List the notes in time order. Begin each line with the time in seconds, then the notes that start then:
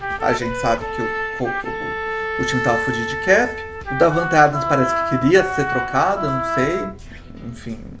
0.00 G4
0.19 A4
0.40 B4
0.80 A4
1.44 G4
1.63 A4
3.85 G4
4.09 F#4
4.51 E4
5.33 F#4
6.13 E4